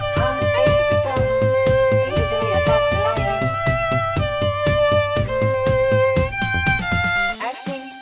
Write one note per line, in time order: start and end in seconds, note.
0.00 1.05 D5
1.08 2.10 C5
2.10 3.15 D5
3.15 4.19 E5
4.19 5.24 D5
5.27 6.31 C5
6.31 6.81 G5
6.81 7.33 F5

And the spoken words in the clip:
honest faces before. They're usually attached to liars. I've seen